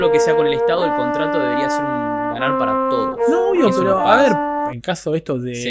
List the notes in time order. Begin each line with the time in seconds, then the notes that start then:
0.00 A#3
0.80 D4
2.37 C4
3.16 A#3
3.56 C4
3.97 D4